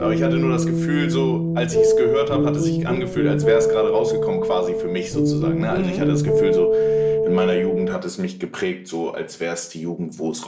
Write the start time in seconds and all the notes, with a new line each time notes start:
0.00 E3
1.73 A3
2.31 D3
2.57 E3
2.88 F#3
3.15 D3
3.41 A3
5.13 D3
5.39 E3
5.70 F#3
5.97 D3
6.26 A3